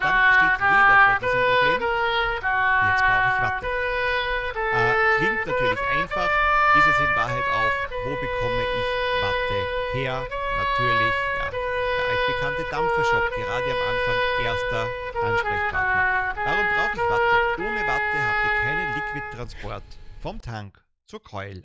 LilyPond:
\new Staff \with { instrumentName = "oboe" } { \time 4/4 \tempo 4 = 99 fis'4 g'4 b'4 ais'4 | fis'2 b'4. a'8~ | a'4 b'8 cis''8 d''2 | cis''4 b'2.~ |
b'4 cis''2 b'4~ | b'4 ais'4 b'2~ | b'4 ais'8 gis'8 fis'4 gis'4 | ais'4 gis'2. | }